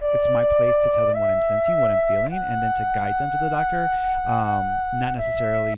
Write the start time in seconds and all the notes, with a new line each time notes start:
0.00 D5
1.13 E5
2.29 F#5
5.17 E5